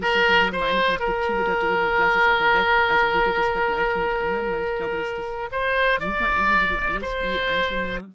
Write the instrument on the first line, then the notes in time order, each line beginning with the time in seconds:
oboe
0.01 A#4
0.52 C5
0.99 A#4
5.51 C5
6.00 D5
7.01 C5